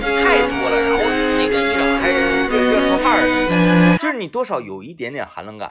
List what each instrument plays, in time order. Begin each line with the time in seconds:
0.00 viola C#4, cello C#4, violin G#4 F5
0.25 cello B3
0.48 cello A#3, violin A#4 F#5
0.98 cello C4, viola D#4, violin G#4
1.51 viola C#4, cello C#4, violin F5
1.99 cello A#3, violin F#4 F#5
2.45 cello B3, viola B3, violin D#5
2.73 viola C#4
2.97 viola D#4, violin B4 F#5
3.48 cello F3, viola D4, violin G#5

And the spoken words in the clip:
太多了，然后那个一整还热热出汗什么的，就是你多少有一点点寒冷感。